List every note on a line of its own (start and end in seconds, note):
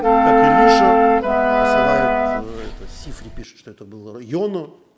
0.00 1.20 A3
0.00 1.24 C4
0.00 1.22 A4
0.00 1.22 F5
1.22 2.43 G#3
1.22 2.44 B3
1.22 2.42 B4
1.22 2.42 E5